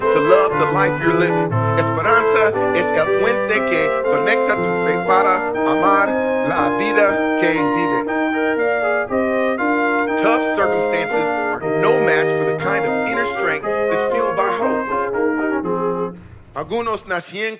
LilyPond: <<
  \new Staff \with { instrumentName = "trumpet" } { \time 4/4 \tempo 4 = 119 c''4 b'2 a'4 | c''4 d''2 e''4 | f''2. g''4 | gis''2 g''4 ais''4 |
g''4 f''4 dis''4 f''4 | g''4 f''2 dis''4~ | dis''4 f''2 dis''4 | cis''4 c''4 ais'4 gis'4 | }
  \new Staff \with { instrumentName = "horn" } { \time 4/4 b'8 a'4. gis'4 e'4 | a'4 g'8 a'8 b'4 c''4~ | c''4 a'4 ais'2 | c''4 ais'2.~ |
ais'8 dis''8 d''4 c''4 ais'4~ | ais'4 c''4 ais'8 gis'8 g'4~ | g'4 ais'4 gis'8 ais'8 c''4~ | c''8 ais'4 gis'4 g'8 gis'4 | }
  \new Staff \with { instrumentName = "trombone" } { \time 4/4 c'8 e'8 f'8 b8 e'8 d'8 c'4 | e'4 d'4 g'2 | c'2 d'4 dis'4~ | dis'4 f'4 dis'4 f'4 |
dis'8 ais'4 gis'8 g'4 f'4 | dis'2 d'4 ais4~ | ais4 cis'8 dis'8 f'8 g'8 gis'8 fis'8 | f'8 g'16 f'16 dis'8 f'8 ais8 dis'16 cis'16 c'4 | }
  \new Staff \with { instrumentName = "tuba" } { \time 4/4 a4 d4 e4 a,4 | a4 b4 g4 c'8 ais8 | a4 f4 ais4 dis'8 d'8 | c'4 d'4 dis'4 d'4 |
dis'4 ais4 c'4 d'4 | dis'4 gis4 ais4 dis4~ | dis4 ais8 c'8 cis'4 gis4 | ais4 c'8 cis'8 dis'4 f4 | }
>>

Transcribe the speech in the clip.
to love the life you're living. Esperanza es el puente que conecta tu fe para amar la vida que vives. Tough circumstances are no match for the kind of inner strength that's fueled by hope. Algunos nacien